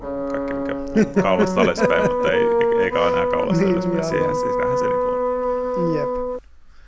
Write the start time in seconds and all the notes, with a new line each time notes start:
0.00 C#3
1.14 F#3
1.76 B3
2.31 A#3
2.89 B3
3.48 F#3
4.08 B3